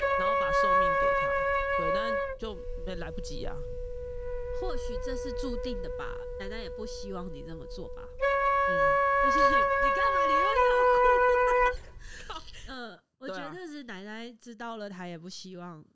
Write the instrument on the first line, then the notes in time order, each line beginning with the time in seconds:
flute
0.00 C#5
2.34 B4
8.20 C#5
10.56 B4